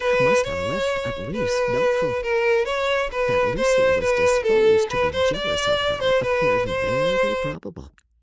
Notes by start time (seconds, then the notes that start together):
0.00 B4
0.43 C#5
1.33 B4
2.23 A#4
2.65 C#5
3.11 B4
3.56 C5
4.00 B4
4.43 A4
4.89 B4
5.12 C5
5.33 D5
6.00 C5
6.22 B4
6.65 C5